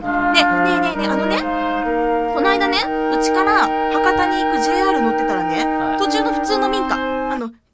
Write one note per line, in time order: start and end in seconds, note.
0.00 0.47 G#3
0.00 0.91 D4
0.00 0.93 F4
0.00 0.92 F5
0.49 0.95 F3
0.91 1.40 G3
0.91 2.30 D#4
0.91 1.39 A#4
0.91 1.40 D#5
1.39 1.83 G#3
1.39 1.85 C5
1.39 2.75 F5
1.83 2.76 A#3
1.83 6.47 A#4
2.34 2.77 D4
2.75 5.52 D#3
2.75 7.39 D#4
2.75 6.91 G5
5.54 6.01 D#4
6.02 6.47 D4
6.47 7.39 C4
6.47 7.39 C5
6.92 7.38 G#5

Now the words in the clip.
ね、ねえねえねえ、あのね、この間ね、うちから博多に行く JR 乗ってたらね、はい途中の普通の民家、あの、